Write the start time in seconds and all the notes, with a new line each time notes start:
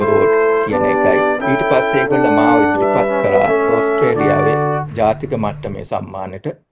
0.00 A3 E4 A4 C5
0.69 B3 D4 G4 D5
1.39 C#4 E4 A4 G5
2.08 D4 F#5
2.74 G3 B4
2.80 E5
3.07 C#4
3.26 B3
3.45 A3 C#4 A4
4.13 D3 F#4 D5